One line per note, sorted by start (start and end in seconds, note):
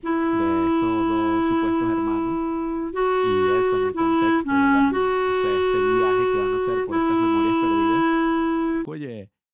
0.03 2.92 E4
2.92 3.91 F#4
3.93 4.43 E4
4.44 4.91 C#4
4.91 6.88 F#4
6.89 8.85 E4